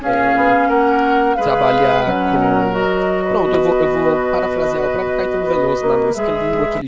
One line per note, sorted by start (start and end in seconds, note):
0.00 0.34 C#4
0.00 1.37 C#4
0.00 0.68 G#4
0.00 0.69 F5
0.36 0.68 B3
0.68 1.36 A#3
0.68 1.36 A#4
0.68 1.34 F#5
1.34 2.05 G#3
1.34 2.05 G#4
1.34 2.38 B4
1.34 2.03 F5
2.05 3.41 F#3
2.05 2.70 C#4
2.05 2.73 F#5
2.40 3.24 A#4
2.70 6.11 F#4
2.70 6.13 D#5
3.24 6.82 B4
3.42 5.43 B2
5.43 5.77 B3
5.81 6.15 A#3
6.13 6.82 G#3
6.13 6.82 G#4
6.13 6.82 E5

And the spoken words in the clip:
é trabalhar com. Pronto, eu vou, eu vou parafrasear o próprio Caetano Veloso na música Língua, que ele